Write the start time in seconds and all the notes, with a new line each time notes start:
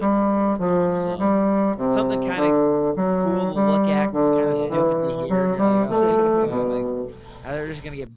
0.00 G3
0.59 F3
1.18 G3
1.76 C3
2.35 D3
2.95 F#3
3.54 G3
4.12 D3
4.69 E3
5.29 F#3
5.57 G3
5.90 A3
6.48 B2